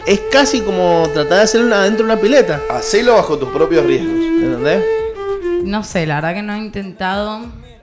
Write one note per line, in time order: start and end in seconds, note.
0.00 3.43 A4
3.44 3.71 G4
3.71 3.99 F4
3.99 4.56 E4
4.57 5.14 A4
5.15 5.41 G4
5.41 5.70 F4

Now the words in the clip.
es casi como tratar de hacerlo una- dentro de una pileta. Hacelo bajo tus propios riesgos. ¿Entendés? No sé, la verdad que no he intentado.